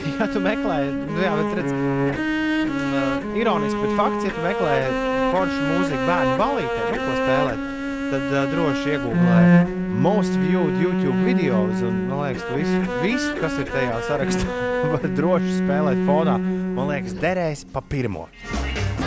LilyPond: \new Staff \with { instrumentName = "cello" } { \time 4/4 \tempo 4 = 112 cis'2 gis4 cis4 | dis'4 cis'4 gis2 | ais4 c'4 cis'4 c'4 | ais4 c'4 cis'2~ |
cis'4 f4 fis2~ | fis2. ais8 fis8 | b8 d'8 cis'8 b8 ais8 fis8 b4 | fis1 | }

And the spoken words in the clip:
ja tu meklē, nu jā, bet redz, mm, eh, ironiski, bet fakts, ja tu meklē foršu mūziku bērnu balītē, nu, ko spēlēt, tad uh, droši iegūlē most viewed YouTube videos. Un, man liekas, tu visu, visu, kas ir tajā sarakstā, var droši spēlēt fonā. Man liekas, derēs pa pirmo.